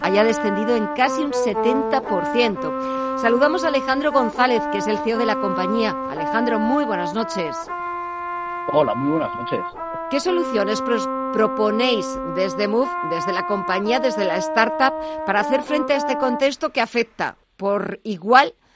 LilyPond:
\new Staff \with { instrumentName = "trombone" } { \time 4/4 \tempo 4 = 117 d'2 c'8 b8 a4 | d'4 c'2. | d'8 c'16 d'4~ d'16 c'2 | d'2 e'4 f'4~ |
f'2. e'4 | c'1~ | c'4 f'2 dis'4~ | dis'2 d'8 c'8 d'4 | }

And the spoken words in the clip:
haya descendido en casi un 70%. Saludamos a Alejandro González, que es el CEO de la compañía. Alejandro, muy buenas noches. Hola, muy buenas noches. ¿Qué soluciones proponéis desde Move, desde la compañía, desde la startup, para hacer frente a este contexto que afecta por igual